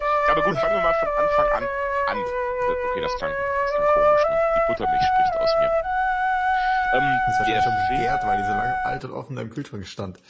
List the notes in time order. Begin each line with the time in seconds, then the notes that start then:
0.00 D5
0.54 E5
1.05 D5
1.59 C#5
2.12 B4
3.20 C#5
3.70 D5
4.23 E5
4.80 F#5
5.30 E5
5.82 F#5